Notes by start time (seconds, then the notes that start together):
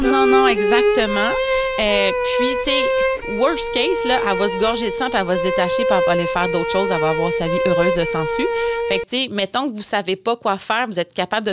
0.01 G4
0.55 G#4
1.04 C5
1.87 B4
2.65 C5
3.21 A#4
5.31 C5
6.36 A#4
7.45 C5
7.99 A#4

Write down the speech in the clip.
là. Non, non, exactement. Euh, puis, tu sais, worst case, là, elle va se gorger de sang, puis elle va se détacher, puis elle va aller faire d'autres choses, elle va avoir sa vie heureuse de sensu. Fait que, tu sais, mettons que vous savez pas quoi faire, vous êtes capable de